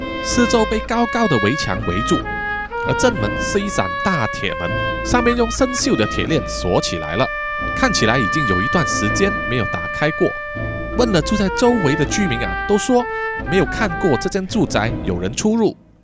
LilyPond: \new Staff \with { instrumentName = "oboe" } { \time 4/4 \tempo 4 = 134 c''2 cis''2 | dis''4 gis'4 ais'4 c''4 | cis''2 c''4. d''8 | dis''8 cis''8 dis''4 d''2~ |
d''1~ | d''1~ | d''4 c''8 ais'8 a'4 g'4~ | g'4 a'4 g'8 fis'8 g'4 | }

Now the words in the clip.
四周被高高的围墙围住，而正门是一扇大铁门，上面用生锈的铁链锁起来了。看起来已经有一段时间没有打开过。问了住在周围的居民啊，都说没有看过这间住宅有人出入。